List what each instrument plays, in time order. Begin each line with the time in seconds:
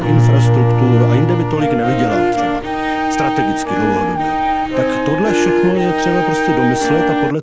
0.00 double bass A#2, viola D4, horn F4, flute A#4
1.57 double bass A#3, horn A#4, flute F5
1.81 double bass C4, viola D#4
2.08 double bass D4, viola F4
2.34 double bass A#3, viola D4
2.62 viola D#4, double bass D#4, flute G5
3.64 viola A#3, double bass D4, flute G#5
4.16 double bass D#4, viola D#4, flute G5
4.70 double bass C4, horn C5, flute G#5
5.22 double bass D4, viola F4, horn A#4
5.74 viola D#4, double bass D#4, flute G5
6.79 double bass A#3, viola D4